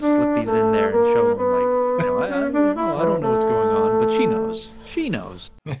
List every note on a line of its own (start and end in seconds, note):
0.00 0.45 D4
0.45 0.91 A3
0.91 1.36 A#3
1.36 2.28 B3
2.28 2.51 C#4
2.53 2.75 D4
2.75 2.96 E4
2.96 3.19 E3
3.21 4.58 A3